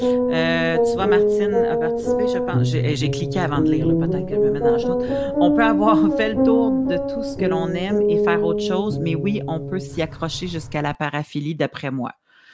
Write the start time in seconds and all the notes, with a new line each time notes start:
0.00 B3
0.74 A#3
1.02 G#3
1.52 A#3
2.05 B3
2.52 B2
3.01 C#3
3.54 D#3
3.83 E3
4.07 F#3
4.30 G#3
4.61 A#3
4.82 B3
5.08 C#4
5.33 D4
5.83 D#4
6.08 C#4
6.35 C4
6.85 C#4
7.39 F#3
7.88 G#3
8.89 C#3